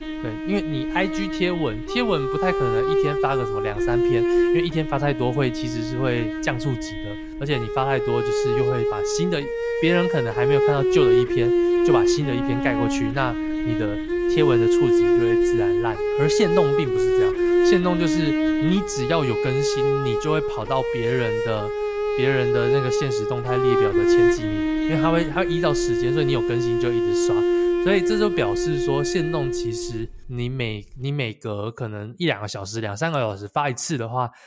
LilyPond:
\new Staff \with { instrumentName = "viola" } { \time 4/4 \tempo 4 = 64 dis'2 g'2 | f'4 dis'2. | gis'2 ais'4 gis'8 fis'8 | f'4 cis'4 dis'4 f'4~ |
f'4 gis'4 fis'8 f'8 dis'4 | gis'2 ais'4 gis'4~ | gis'4 g'8 f'8 dis'4 f'4~ | f'1 | }